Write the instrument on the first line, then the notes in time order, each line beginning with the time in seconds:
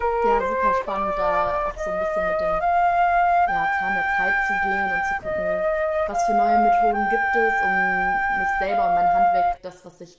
flute
0.00 A#4
0.39 C5
0.86 D5
1.76 D#5
2.60 F5
3.46 G5
5.22 D#5
6.11 F5
6.92 G5
8.67 F5